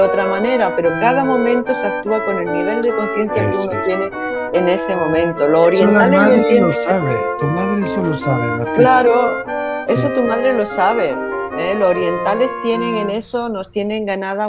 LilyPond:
<<
  \new Staff \with { instrumentName = "trumpet" } { \time 4/4 \tempo 4 = 146 fis''2 g''4 fis''4 | g''4 e''4 fis''4 e''4 | d''4 e''4 fis''4 g''8 gis''8~ | gis''4 e''2 f''4~ |
f''2 d''4 c''8 ais'8 | f''4 g''4 f''4 g''4 | dis''2 f''4 ais'4 | dis''2 cis''4 c''4 | }
  \new Staff \with { instrumentName = "horn" } { \time 4/4 cis''4 b'2 c''4 | b'4 a'2~ a'8 g'8 | fis'4 e'4 b'2~ | b'4 cis''2 d''4~ |
d''4 c''4 ais'4 a'4 | ais'2 c''4 d''4 | c''2 cis''8 f'8 g'4 | a'8 ais'8 c''4. ais'4 a'8 | }
  \new Staff \with { instrumentName = "trombone" } { \time 4/4 fis'8 e'8 dis'4 e'2 | d'4 e'4 d'4 cis'4 | d'4 a'8 g'8 fis'8 dis'8 e'4~ | e'2 a'2 |
ais'4 f'2 dis'4 | f'4 dis'8 d'8 c'4 d'4 | g'4 gis'2 dis'8 f'8 | fis'4 f'2. | }
  \new Staff \with { instrumentName = "tuba" } { \time 4/4 ais4 b4 e4 a4 | b4 cis'4 d'4 a4 | b4 cis'4 dis'8 b8 e'4 | e4 a2 d'4 |
ais4 a4 ais4 c'4 | d'4 dis'4 a4 b4 | c'4 gis4 cis'4 c'8 cis'8 | c'8 ais8 a8 f8 ais4 f4 | }
>>